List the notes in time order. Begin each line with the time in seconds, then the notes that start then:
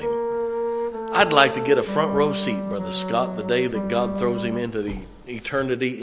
0.00 A#3
0.91 A3
1.85 G3
2.77 F#3
3.72 G3